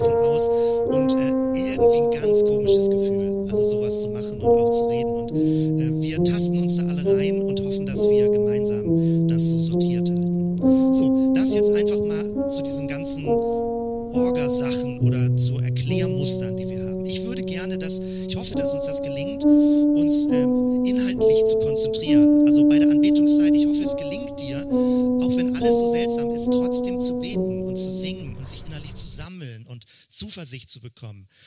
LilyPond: \new Staff \with { instrumentName = "tuba" } { \time 4/4 \tempo 4 = 68 ais4 c'4 ais8 gis8 g4 | gis4 ais4 dis4 f4 | g4 gis4 e4 f4 | c'4 gis4 cis'4 ais4 |
b4 b,4 fis2~ | fis4 cis'4 d'4 b4 | a4 d'2 cis'4 | b4 ais4 b4 fis4 | }